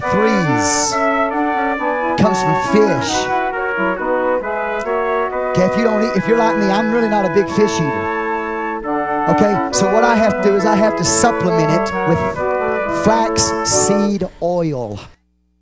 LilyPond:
<<
  \new Staff \with { instrumentName = "flute" } { \time 4/4 \tempo 4 = 136 fis''2 e''4 fis''4 | gis''4 a''4 gis''4 fis''4 | cis''4 b'4 e''2 | dis''2 gis''2~ |
gis''4 a''2. | fis''2 d''4 e''4~ | e''4 cis''4 e''4 fis''8 e''8 | d''2 cis''4 d''4 | }
  \new Staff \with { instrumentName = "trumpet" } { \time 4/4 d''2 e''4 d''4~ | d''4 cis''4. b'16 ais'16 b'4 | ais'4 fis'4 b'4 cis''4 | b'1~ |
b'4 cis''2. | a'2 b'2 | a'8 gis'8 a'8 b'8 cis''2 | b'2 a'2 | }
  \new Staff \with { instrumentName = "saxophone" } { \time 4/4 b'4 a'2. | d'8 e'8 fis'4 e'4 fis'4~ | fis'8 e'8 dis'4 gis'4 fis'4~ | fis'2 e'2~ |
e'1 | d'4. e'8 fis'4 b4 | e'2 a'4 ais'4 | fis'4 e'2 fis'4 | }
  \new Staff \with { instrumentName = "bassoon" } { \time 4/4 b8 cis'8 d'4 cis'4 d'8 cis'8 | b4 fis4 cis'4 dis'8 e'8 | fis'8 fis8 b4 gis4 ais4 | b2 e2~ |
e4 a2. | d4 d'8 cis'8 b8 a8 gis8 fis8 | e4 a4. g8 fis4 | b8 a8 gis4 a4 d4 | }
>>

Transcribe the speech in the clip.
3s comes from fish. Okay, if you don't eat, if you're like me, I'm really not a big fish eater. Okay, so what I have to do is I have to supplement it with flax seed oil.